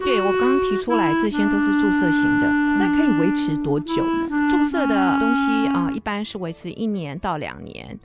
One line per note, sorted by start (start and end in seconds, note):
0.00 0.83 F#4
0.86 1.29 E4
1.30 3.85 D4
3.85 4.28 E4
4.28 4.69 D4
4.69 5.98 C#4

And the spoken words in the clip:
对，我刚刚提出来，这些都是注射型的。那可以维持多久呢？注射的东西啊、呃，一般是维持一年到两年。